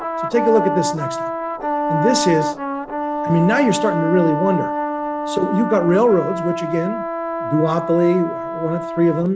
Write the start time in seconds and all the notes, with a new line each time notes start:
0.00 E4
0.32 D4
0.96 E4
1.61 D4
2.56 C#4
2.89 D4
6.05 E4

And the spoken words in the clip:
So take a look at this next one. And this is, I mean, now you're starting to really wonder. So you've got railroads, which again, duopoly, one of three of them.